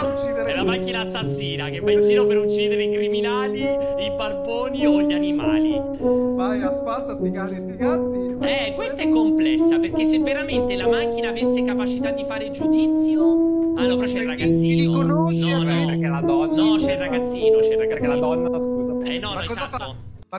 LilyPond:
\new Staff \with { instrumentName = "tuba" } { \time 4/4 \tempo 4 = 100 cis'4 fis4 cis4 gis4~ | gis2 cis'2 | d'4 dis'8 cis'8 b4 cis'4 | fis4 b4 cis'4 dis'4 |
e'8 dis'8 cis'8 b8 ais4 b4 | cis'4 dis'4 e'4 b4 | e2. e'8 dis'8 | cis'8 b8 a4 b2 | }